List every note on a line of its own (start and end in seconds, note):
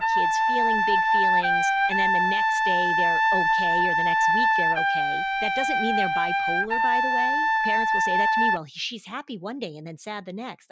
0.00 1.42 A5
1.42 1.90 G5
1.90 4.75 A5
4.75 6.65 G5
6.69 8.57 A5